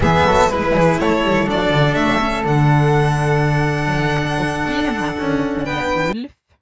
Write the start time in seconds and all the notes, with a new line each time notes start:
0.00 E3 B3 G#4 E5
0.26 F#3 A4
0.49 G#3 E4 B4
0.73 E3 G#4
0.99 A3 A4 C#5
1.23 G3
1.45 F#3 D4 D5
1.70 D3
1.94 A3 E5
2.20 C#4
2.44 D3 D4 F#5
4.67 D4
5.18 C#4
5.64 B3 B4 G5